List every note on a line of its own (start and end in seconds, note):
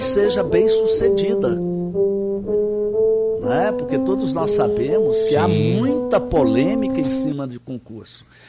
0.00 0.23 C4
0.23 0.47 B3
0.50 0.98 A3
0.99 1.45 G3
1.45 1.93 F3
1.93 2.42 G3
2.46 2.92 G#3
2.92 3.41 A3
3.42 3.88 B3
3.88 4.37 C4
4.38 4.87 G#3
4.87 5.84 A3
5.84 6.33 B3
6.35 7.32 C4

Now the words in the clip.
seja bem sucedida. Não é? Porque todos nós sabemos que Sim. há muita polêmica em cima de concurso.